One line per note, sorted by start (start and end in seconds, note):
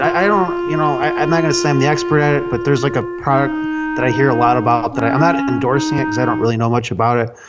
0.00 3.24 F4
3.27 4.89 D#4
4.89 5.67 C#4
5.67 6.47 D#4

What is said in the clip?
I, I don't, you know, I, am not going to say I'm the expert at it, but there's like a product that I hear a lot about that I, am not endorsing it because I don't really know much about it